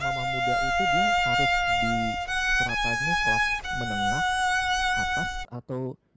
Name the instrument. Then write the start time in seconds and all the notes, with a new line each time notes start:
violin
0.00 F5
2.27 F#5
2.69 G#5
3.63 F#5